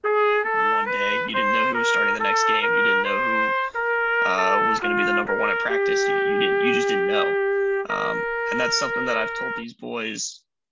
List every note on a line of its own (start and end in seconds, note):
0.03 0.44 G#4
0.44 0.86 A4
0.86 1.29 B4
1.33 1.74 C5
1.74 2.17 A#4
2.19 2.61 A4
2.61 3.04 A#4
3.04 3.70 C5
3.74 4.36 A#4
4.36 4.80 A4
4.82 5.26 F4
5.27 5.69 A#4
5.69 7.88 G4
7.88 9.63 A#4